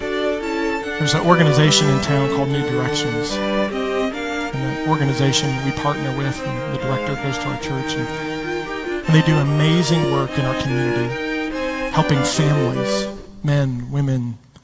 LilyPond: <<
  \new Staff \with { instrumentName = "violin" } { \time 4/4 \tempo 4 = 146 d''4 a''4 fis''4 d''4 | e''2 fis''2 | d''4 dis''4 f''4 g''4~ | g''1~ |
g''8 f''2 g''4.~ | g''2 a''4 ais''4~ | ais''4 gis''2 g''4 | gis''4 g''8 f''8 dis''4 d''4 | }
  \new Staff \with { instrumentName = "violin" } { \time 4/4 a'2. b'4~ | b'4 a'2. | b'4 g'4 ais'2~ | ais'2.~ ais'8 c''8~ |
c''4. ais'2~ ais'8~ | ais'2 dis''2 | d''4 dis''4 ais'2 | c''4 d''4 g'8 a'8 b'4 | }
  \new Staff \with { instrumentName = "viola" } { \time 4/4 fis'4 e'4 d'4 fis'4 | g'4 cis'4 d'2~ | d'4 c'4 d'4 dis'4~ | dis'1~ |
dis'4. d'4 dis'4.~ | dis'8 f'8 g'8 f'8 dis'8 f'8 g'4 | f'4 dis'4 f'4 dis'4~ | dis'4 d'4 dis'8 f'8 g'4 | }
  \new Staff \with { instrumentName = "cello" } { \time 4/4 d'4 cis'4 d'4 b4 | g4 a4 d2 | g4 c'4 ais4 dis'4 | dis2 dis'4 d'8 c'8 |
ais8 gis4 ais4 dis4.~ | dis4 dis'8 d'8 c'4 ais4~ | ais4 c'4 d'4 dis'4 | c'4 b4 c'4 g4 | }
>>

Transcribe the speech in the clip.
There's an organization in town called New Directions. And that organization we partner with, and the director goes to our church, and, and they do amazing work in our community, helping families, men, women,